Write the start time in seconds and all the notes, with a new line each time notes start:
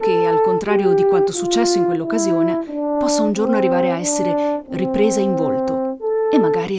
0.00 A4
0.66 G4
1.33 F4
1.99 E4
2.67 D4
3.33 C4
3.97 D4
4.68 C4
5.99 A4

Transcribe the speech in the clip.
che, al contrario di quanto successo in quell'occasione, possa un giorno arrivare a essere ripresa in volto e magari